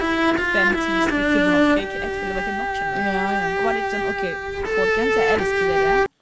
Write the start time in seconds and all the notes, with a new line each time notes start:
0.00 E4
0.37 F4
0.73 E4
1.10 D4
1.78 G4
4.65 A4
5.39 G4